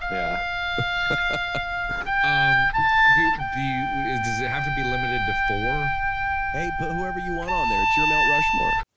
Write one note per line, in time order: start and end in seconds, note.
0.00 2.05 F5
2.05 2.73 G5
2.73 3.38 A5
3.38 7.47 G5
7.47 8.83 A5